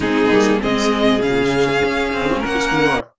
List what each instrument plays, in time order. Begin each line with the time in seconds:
0.00 cello G#3, viola C4, violin D#4 G#4
0.30 cello G3, viola A#3
0.59 cello G#3, viola C4, violin G#4 D#5
1.21 cello C#3, viola C#4, violin F5
1.84 cello C#4
2.13 cello C4
2.39 cello A#3, violin A#4 F#5